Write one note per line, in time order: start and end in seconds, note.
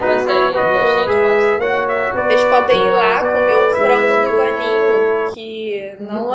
0.00 0.80 B3
0.00 0.24 D#4
0.00 0.53 F#4
0.00 0.27 B4
0.25 0.52 E4
0.25 0.54 C#5
0.53 1.06 F#4
0.53 1.59 B4
0.53 1.08 D#5
0.81 1.07 A#3
1.06 1.58 G#3
1.06 1.60 G#4
1.06 1.60 E5
1.58 2.11 A#3
1.58 3.71 F#4
1.58 2.13 C#5
1.58 1.87 F#5
1.88 2.15 E5
2.14 2.67 B3
2.14 2.66 B4
2.14 2.69 D5
2.66 3.20 F#3
2.66 3.17 A#4
2.66 3.22 C#5
3.17 3.47 B3
3.17 4.25 B4
3.17 3.74 D5
3.49 3.75 A3
3.71 4.29 G#3
3.71 5.31 E4
3.71 4.26 E5
4.26 5.34 A3
4.26 5.34 A4
4.26 5.33 C#5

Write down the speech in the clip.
Pois é, e a gente pode experimentar. Vocês podem ir lá comer um frango do Vaninho, que não hum.